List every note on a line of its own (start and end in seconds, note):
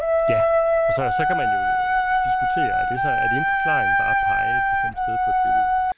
0.00 0.97 E5
0.97 2.94 F#5
2.94 4.91 G5
4.94 5.92 F#5